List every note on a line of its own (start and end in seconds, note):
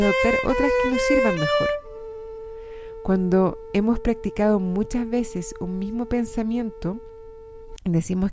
0.00 0.46 C5
0.49 0.92 B4
0.92 1.36 C5
1.36 1.82 D5
1.82 7.76 A4